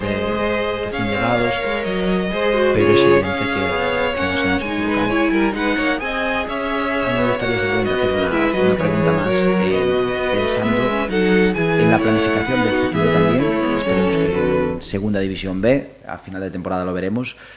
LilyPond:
<<
  \new Staff \with { instrumentName = "violin" } { \time 4/4 \tempo 4 = 130 dis''2 f''2 | dis''2 cis''4 f''4~ | f''4 fis''4 gis''2 | fis''4 gis''4 e''2 |
fis''4 dis''4 e''8 dis''8 cis''4~ | cis''4 dis''2 e''4 | fis''4 gis''4 fis''2 | e''4 cis''2 b'4 | }
  \new Staff \with { instrumentName = "violin" } { \time 4/4 c''2 cis''2~ | cis''4 c''4 gis'4 cis''4~ | cis''2~ cis''8 b'8 cis''8 ais'8 | b'8 cis''8 dis''4 cis''2~ |
cis''4 b'2. | ais'4 b'2. | a'4 gis'4 cis''4 b'8 fis'8 | gis'4 e'4 a'2 | }
  \new Staff \with { instrumentName = "viola" } { \time 4/4 gis'2. ais'4~ | ais'4 gis'8 fis'8 f'4 gis'4~ | gis'4 cis'4 dis'4 e'4 | dis'4 gis'2. |
fis'2 e'8 fis'8 gis'4 | fis'2. b8 cis'8 | dis'4 e'2 dis'4 | b4 a8 b8 cis'4 fis'4 | }
  \new Staff \with { instrumentName = "cello" } { \time 4/4 gis2 cis'8 c'8 ais8 gis8 | fis4 gis4 cis4 cis'4 | b4 ais4 gis4. g8 | gis8 ais8 c'4 cis'4. b8 |
ais4 b8 ais8 gis8 fis8 e4 | fis4 b,4 b8 a8 gis4 | fis4 e4 a4 b4 | e4 a8 gis8 fis8 e8 d4 | }
>>